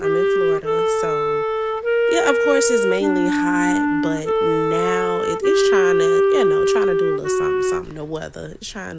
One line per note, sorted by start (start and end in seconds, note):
0.00 0.60 G4
0.63 1.82 A4
1.82 3.00 A#4
3.00 4.20 D4
4.23 5.41 A4
5.41 7.21 G4
7.21 7.81 F#4